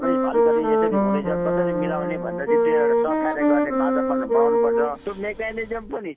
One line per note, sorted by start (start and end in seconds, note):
0.00 0.31 C4
0.32 0.61 A#3
0.61 0.90 A3
0.90 1.21 G3
1.23 2.45 F3
2.45 3.07 A#3
3.07 3.37 D#4
3.38 3.68 D4
3.68 4.28 C4
4.28 4.89 A#3